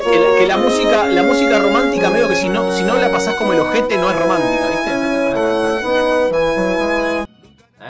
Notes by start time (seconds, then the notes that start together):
0.00 A#3 F4 A#4 C#5
0.25 F#4
0.49 C4 F4 G#4 D#5
0.71 D#4
0.99 C#4 F5
1.95 F3 G#5
2.40 F#3 A#4
2.46 F#5
3.39 B3 D#4 B4
3.88 E4 G#5
4.36 D#4
4.84 C#4 C#5
5.33 A3 F#5
5.81 B3 D#4 B4
6.29 E3 E4 G#5
6.56 F#3
6.78 G#3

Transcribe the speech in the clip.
Que la, que la música, la música romántica, medio que si no, si no la pasás como el ojete, no es romántica, ¿viste? yo tengo una canción. Andrelo. sí. ¿Eh?